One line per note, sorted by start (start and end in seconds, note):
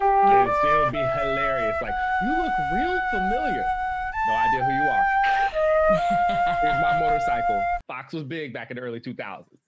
0.00 0.44 G4
0.44 0.90 D5
0.93 1.84 E5
1.85 4.12 F#5
4.12 4.58 A5
4.59 5.51 G5
5.52 5.96 D#5
5.96 7.80 F5